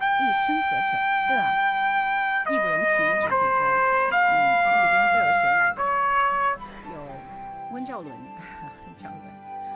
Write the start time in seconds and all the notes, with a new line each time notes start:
0.00 G5
2.45 D#5
3.30 C5
4.11 F5
5.77 C#5